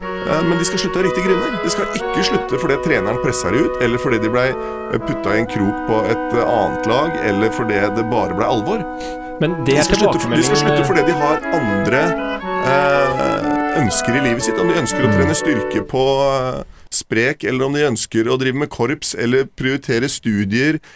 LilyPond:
<<
  \new Staff \with { instrumentName = "flute" } { \time 4/4 \tempo 4 = 121 cis''2 dis''4 e''4 | fis''4 dis''2.~ | dis''2 e''4 fis''4~ | fis''1~ |
fis''2. gis''4~ | gis''4 fis''2 e''4~ | e''4 a''4 gis''4 fis''4 | e''8 d''8 cis''4 d''4 b'4 | }
  \new Staff \with { instrumentName = "oboe" } { \time 4/4 ais'2 b'2 | cis''4 b'2.~ | b'1~ | b'1~ |
b'1~ | b'8 cis''16 dis''16 cis''4 b'8 a'8 gis'4 | a'8 b'8 cis''4 d''8 e''8 a'4 | b'4 a'2. | }
  \new Staff \with { instrumentName = "clarinet" } { \time 4/4 fis'2. gis'4 | fis'1~ | fis'2 e'4 dis'4~ | dis'1~ |
dis'2. e'4~ | e'2 dis'4 e'4 | cis'4 fis'4. e'8 d'4 | b4 e'4 d'8 e'8 fis'4 | }
  \new Staff \with { instrumentName = "bassoon" } { \time 4/4 fis2 b8 ais8 gis4 | ais4 b2.~ | b4 a4 gis8 e8 b4~ | b1~ |
b2. e8 fis8 | gis4 a4 b4 cis'8 b8 | a8 gis8 fis4 b8 cis'8 d'4 | gis4 a4 fis4 d4 | }
>>